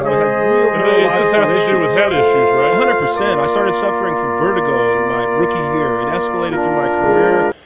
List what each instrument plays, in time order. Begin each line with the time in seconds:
0.00 tuba G#3, trombone G#4, trumpet D#5
0.06 horn C5
2.10 tuba A3, trombone F4, trumpet F5
3.14 tuba A#3, horn A#4, trumpet D5
6.50 trombone D4, horn F4, trumpet A#4
7.03 tuba G#3